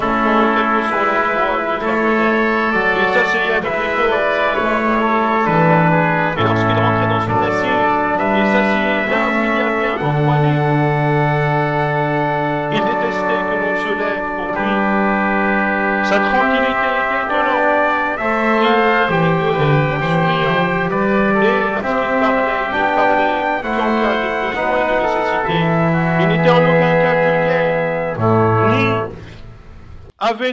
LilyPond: <<
  \new Staff \with { instrumentName = "trumpet" } { \time 4/4 \tempo 4 = 66 a'4 b'4 cis''4 d''4 | e''8 d''8 cis''4 b'4 a'4 | d''4 e''2 fis''4~ | fis''2 d''2 |
b'2 e''4 d''4 | e''8 f''8 g''2 d''4 | e''4 g''4 fis''2 | e''2. cis''4 | }
  \new Staff \with { instrumentName = "oboe" } { \time 4/4 e'2 a'2 | b'4. a'4 gis'8 e'4 | a'4 b'4 a'2~ | a'1 |
g'1 | c''4. b'8 c''4 b'8 a'8 | g'2 c''4 b'8 a'8~ | a'8 fis'8 gis'2 e'4 | }
  \new Staff \with { instrumentName = "trombone" } { \time 4/4 cis'4 e'2 fis'4 | e'2 d'4 cis'4 | d'2 cis'4 d'4~ | d'1~ |
d'2 c'4 d'4 | a'4 g'2. | c'4 d'4 e'4 dis'4 | e'4 b2 a4 | }
  \new Staff \with { instrumentName = "double bass" } { \time 4/4 a4 gis4 a4 fis4 | gis4 a4 e4 a,4 | fis4 g4 a4 d4~ | d2 fis2 |
g2 c'4 b4 | a4 e8 d8 e8 f8 g4 | c'4 b4 a4 b4 | e2. a,4 | }
>>